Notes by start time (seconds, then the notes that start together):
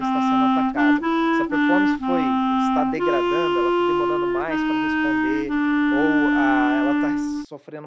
0.00 C4
0.74 D4
1.00 E4
1.48 D4
1.98 C4
2.96 F4
4.46 D#4
5.45 D4